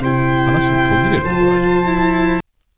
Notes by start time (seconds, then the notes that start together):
0.00 C3 E4 C5 G5
1.23 F3 F4 A5
1.85 E4